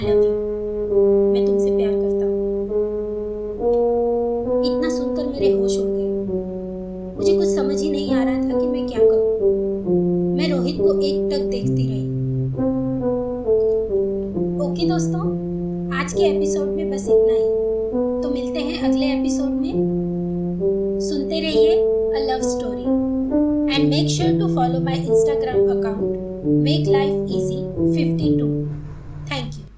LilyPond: \new Staff \with { instrumentName = "tuba" } { \time 4/4 \tempo 4 = 67 gis4 g2 gis4 | ais4 b4 g4 fis4 | g4 c'8 b8 a8 g8 f4 | g4 c4 c'8 b8 a8 g8 |
f8 e8 f4 g4 a4 | b4 c'4 f4 g4 | a4 b8 c'8 d'8 d8 e4 | a8 g8 fis8 d8 g8 fis8 e8 d8 | }